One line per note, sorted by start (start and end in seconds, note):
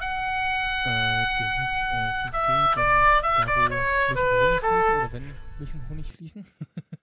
0.00 2.31 F#5
2.32 2.76 E5
2.76 3.22 D5
3.22 3.45 E5
3.46 3.69 D5
3.69 4.15 C#5
4.15 4.61 B4
4.62 5.08 A4